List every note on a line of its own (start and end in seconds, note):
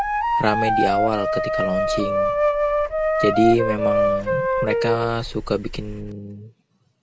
0.00 0.21 G#5
0.21 0.43 A#5
0.44 0.67 G#5
0.67 0.87 G5
0.87 1.09 F5
1.10 1.99 D#5
1.99 2.87 D5
2.89 3.33 D#5
3.33 3.55 F5
3.57 3.77 C5
3.77 4.22 D5
4.25 4.66 C5
4.66 5.11 A#4